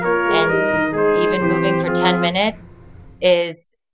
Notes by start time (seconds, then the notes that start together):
0.00 A#3 F4 A#4 C#5
0.26 G#3
0.47 G3 D#4 D#5
0.73 D#3
0.92 G#3 G#4 C5
1.39 E3 C4 G4
1.86 F3 F4 G#4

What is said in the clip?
and even moving for 10 minutes is